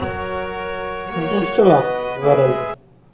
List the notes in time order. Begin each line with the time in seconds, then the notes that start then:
0.00 F#3 F#4 A#4 C#5
1.07 A#3 C#5
1.62 B3 B4 D#5
2.21 A#3 G#4 E5
2.48 G#3